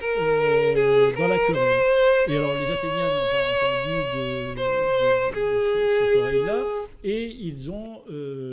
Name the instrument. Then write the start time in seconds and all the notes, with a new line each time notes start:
violin
0.00 A#4
0.75 G#4
1.15 A#4
1.53 C5
2.27 C#5
4.56 C5
5.34 G#4